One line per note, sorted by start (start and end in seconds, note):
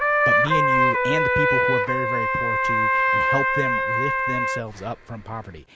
0.00 0.46 D5
0.49 0.93 C5
0.93 1.85 B4
1.87 4.64 C5